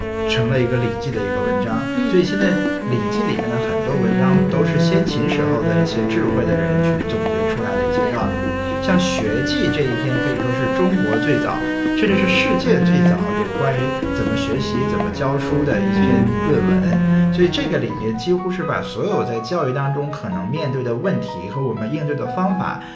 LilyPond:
\new Staff \with { instrumentName = "cello" } { \time 4/4 \tempo 4 = 107 a4 ais4 b4 cis'4 | d'4 gis4 a4 fis4 | e4 d4 e8 a,4 e8~ | e8 a4 b4 c'4.~ |
c'8 d'4 dis'8 d'8 c'4 d'8~ | d'8 dis'4 c'4 f4 gis8 | ais8 c'8 cis'4 gis4 cis4 | g4 gis8 fis8 f4 dis4 | }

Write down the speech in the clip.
成了一个《礼记》的一个文章。所以现在《礼记》里面的很多文章都是先秦时候的一些智慧的人去总结出来的一些道理。像《学记》这一篇可以说是中国最早，甚至是世界最早有关于怎么学习、怎么教书的一篇论文。所以这个里面几乎是把所有在教育当中可能面对的问题和我们应对的方法